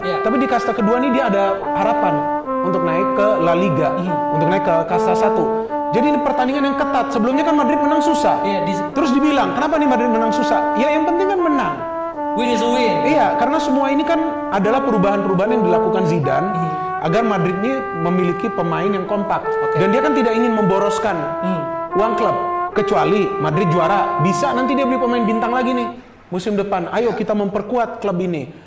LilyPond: \new Staff \with { instrumentName = "trombone" } { \time 4/4 \tempo 4 = 74 g'4 e'4 d'4 c'4~ | c'4 d'4 a4 d'4 | cis'4 d'2 cis'4 | d'2 f'8 e'8 d'4~ |
d'2 cis'4 a4 | fis'4 g'2~ g'8 e'8 | a'2 e'4 f'4 | g'4 f'2. | }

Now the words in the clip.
Iya. Tapi di kasta kedua nih dia ada harapan untuk naik ke La Liga, untuk naik ke kasta 1. Jadi ini pertandingan yang ketat. Sebelumnya kan Madrid menang susah. Iya, di- Terus dibilang, kenapa nih Madrid menang susah? Ya yang penting kan menang. Win is a win. Iya, karena semua ini kan adalah perubahan-perubahan yang dilakukan Zidane agar Madrid ini memiliki pemain yang kompak. Oke. Dan dia kan tidak ingin memboroskan uang klub. Kecuali Madrid juara, bisa nanti dia beli pemain bintang lagi nih musim depan. Ayo kita memperkuat klub ini.